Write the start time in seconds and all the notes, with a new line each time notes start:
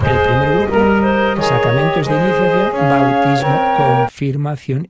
0.00 G#3 G#4 C5 D#5
0.68 G3 A#4
1.02 C5
1.36 D#3 G#4 C#5
1.71 G4
2.03 G#3 G#4 C5
2.71 C#4 C#5 F5
3.40 C4 A#4 G5
3.76 A#3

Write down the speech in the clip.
El primer grupo, sacramentos de iniciación, bautismo, confirmación